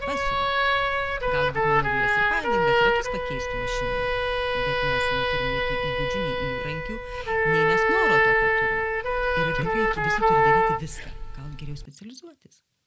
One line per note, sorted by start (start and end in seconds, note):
0.00 1.20 C#5
1.21 1.51 B4
1.54 1.83 A4
1.83 2.43 G#4
2.43 3.03 A#4
3.04 7.24 B4
7.26 9.04 A4
9.04 9.64 B4
9.64 9.94 A4
9.96 10.20 G#4
10.20 10.80 A4